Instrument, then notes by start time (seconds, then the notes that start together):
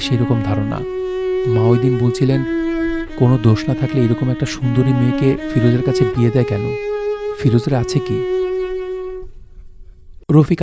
viola
0.00 C#4
0.76 F#4
2.30 E4
3.08 D#4
4.61 C#4
5.37 D#4
5.76 F#4
6.15 G#4
7.69 F#4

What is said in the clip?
সেরকম ধারণা। মা ওই দিন বলছিলেন, কোনো দোষ না থাকলে এরকম একটা সুন্দরী মেয়েকে ফিরোজের কাছে বিয়ে দেয় কেন? ফিরোজের আছে কি? রফিক